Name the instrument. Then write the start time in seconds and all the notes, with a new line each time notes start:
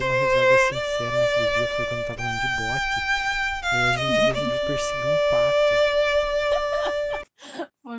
violin
0.00 C5
0.72 D5
2.18 G5
3.62 F5
3.96 D#5
4.34 D5